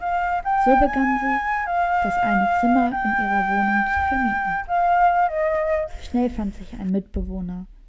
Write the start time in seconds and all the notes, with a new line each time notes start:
0.00 F5
0.44 G5
0.85 G#5
1.66 F5
2.90 G5
4.67 F5
5.28 D#5